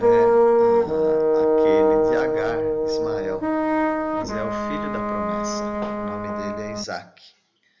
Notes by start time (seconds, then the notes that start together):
0.00 A#3
0.85 D#3
3.40 D#4
4.27 G#3